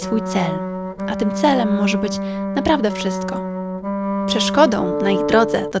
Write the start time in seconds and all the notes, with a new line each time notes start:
0.00 F#3
0.97 G3
2.86 F#3
3.81 G3
4.75 D3